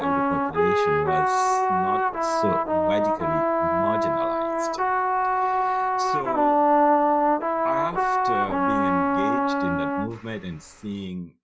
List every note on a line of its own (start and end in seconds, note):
0.00 0.53 C#4
0.54 1.06 G#4
1.06 2.12 F#4
2.13 2.66 E4
2.66 3.19 D#4
3.19 4.77 E4
4.77 6.23 F#4
6.25 6.35 E4
6.35 7.40 D4
7.40 7.94 E4
7.95 8.48 F#4
8.51 10.10 C#4